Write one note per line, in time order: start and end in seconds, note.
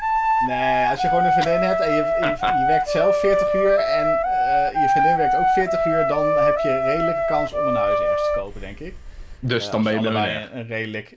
0.00 0.47 A5
0.48 0.95 G#5
0.97 1.43 F#5
1.43 2.37 E5
2.38 2.85 F#5
2.85 3.76 D5
3.76 4.23 E5
4.23 4.70 F#5
4.74 5.16 G5
5.16 5.63 F#5
5.65 6.11 E5
6.11 6.56 D5
6.56 7.50 E5
7.52 8.45 D5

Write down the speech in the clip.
Nee, als je gewoon een vriendin hebt en je, je, je werkt zelf 40 uur en eh, je vriendin werkt ook 40 uur, dan heb je redelijke kans om een huis ergens te kopen, denk ik. Dus Eh, dan ben je een, een redelijk.